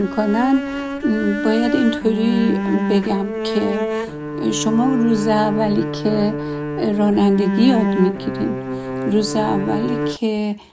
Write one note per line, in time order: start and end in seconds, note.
0.00 1.01 C#4
1.01 2.01 D4
2.01 3.02 G3
3.06 4.07 A3
4.07 7.12 D3
7.13 8.14 G3
8.14 9.14 C3
9.14 10.16 D3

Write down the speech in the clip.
می‌کنن باید اینطوری بگم که شما روز اولی که رانندگی یاد می‌گیرین روز اولی که